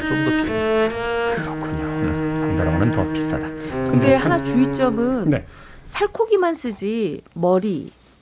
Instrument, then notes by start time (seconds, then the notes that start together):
cello
0.00 D#4
0.47 A3
0.90 A#3
1.37 D#3
3.70 C3
4.17 C#3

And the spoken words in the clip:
좀 더 비싸요. 그렇군요. 네. 황다랑어는 더 비싸다. 근데 참- 하나 주의점은 네. 살코기만 쓰지 머리,